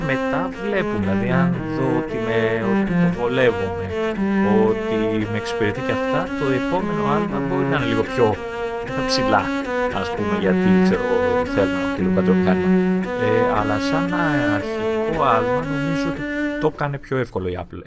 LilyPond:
\new Staff \with { instrumentName = "cello" } { \time 4/4 \tempo 4 = 115 c'4 ais8 gis8 g8 f8 dis4 | a4 g8 f8 ais4. a8 | g4 a4 ais4 c'4 | cis'4 gis4 cis4 cis'8 c'8 |
ais4 c'4 cis'8 b8 ais8 gis8 | fis4 b4 cis'4 fis4~ | fis4 b4 cis'4 d'4 | a4 b4 cis'4 d'4 | }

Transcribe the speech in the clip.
μετά βλέπουμε, δηλαδή αν δω ότι, με, ότι το βολεύομαι, ότι με εξυπηρετεί και αυτά, το επόμενο άλμα μπορεί να είναι λίγο πιο ψηλά, ας πούμε, γιατί ξέρω εγώ θέλω να έχω και λίγο καλύτερο μηχάνημα. Ε, αλλά σαν αρχικό άλμα νομίζω ότι το έκανε πιο εύκολο η Apple.